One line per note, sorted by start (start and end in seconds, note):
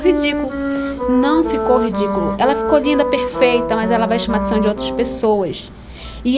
0.00 0.47 D4
0.47 0.94 C#4
0.97 1.43 B3
1.43 1.90 A3
1.91 2.38 G3
2.39 2.81 A3
2.81 3.29 B3
3.32 3.79 E3
3.80 4.26 F#3
4.26 4.73 G3
4.73 5.20 C3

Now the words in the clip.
ridículo." Não ficou ridículo. Ela ficou linda, perfeita, mas ela vai chamar atenção de outras pessoas. E